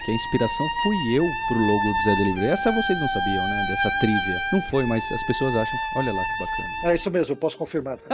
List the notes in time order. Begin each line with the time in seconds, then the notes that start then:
0.00 A#5
1.19 A5
2.35 G5
4.73 A5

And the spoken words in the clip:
que a inspiração fui eu pro logo do Zé Delivery. Essa vocês não sabiam, né? Dessa trivia. Não foi, mas as pessoas acham que... Olha lá que bacana. É isso mesmo, eu posso confirmar.